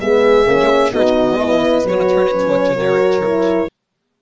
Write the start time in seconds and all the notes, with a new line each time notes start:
0.00 G#3 B3 G#4 E5
0.45 A#3 C#4
0.90 B3 D#4 F#4 D#5
1.39 E4 B4
1.84 F#3 F#4 C#5
2.32 C#4
2.75 F#4 A#4
3.22 E4